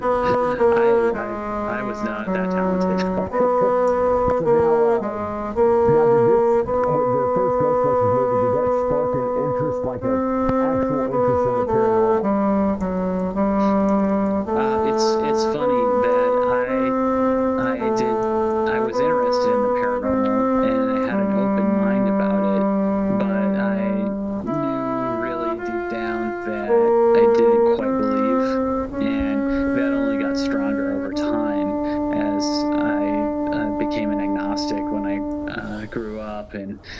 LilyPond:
\new Staff \with { instrumentName = "bassoon" } { \time 4/4 \tempo 4 = 54 b8 ais8 gis4 fis4 b4 | ais8 gis8 ais4 b2~ | b4 c'4 b8 a8 g8 fis8 | g4 a4 b4 c'4 |
a4 b4 c'4 g4~ | g2 e'4 f'4 | ais4 c'4 cis'2 | d'1 | }